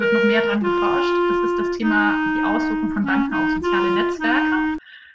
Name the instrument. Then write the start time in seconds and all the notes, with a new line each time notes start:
clarinet
0.00 A#4
0.61 F4
1.80 D#4
3.02 C#4
3.29 D#4
3.60 F4
4.17 D#4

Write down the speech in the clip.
wird noch mehr dran geforscht. Das ist das Thema die Auswirkung von Banken auf soziale Netzwerke.